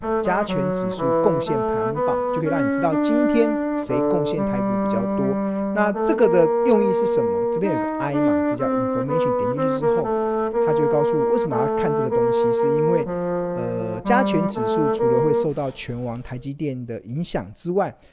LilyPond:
\new Staff \with { instrumentName = "bassoon" } { \time 4/4 \tempo 4 = 124 a8 gis8 fis4 e4 a4 | b4 cis'4 d'2 | d4 g2.~ | g16 a8 ais2. dis'16~ |
dis'8. d'4 c'4 b4 c'16~ | c'16 ais8 a4 ais2 a16~ | a4 ais2 f4~ | f4 g4 a4 ais4 | }